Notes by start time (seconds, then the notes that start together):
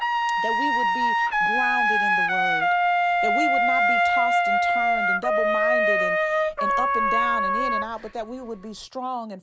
0.00 A#5
1.31 G#5
2.29 F#5
2.61 F5
5.22 D#5
6.58 C#5